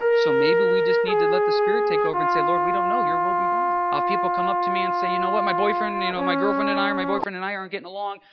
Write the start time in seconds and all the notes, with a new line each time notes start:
0.00 A#4
1.07 G#4
2.12 F4
6.15 C#4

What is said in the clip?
So maybe we just need to let the Spirit take over and say, Lord, we don't know. Your will be done. Have people come up to me and say, you know what, my boyfriend, you know, my girlfriend and I, or my boyfriend and I aren't getting along.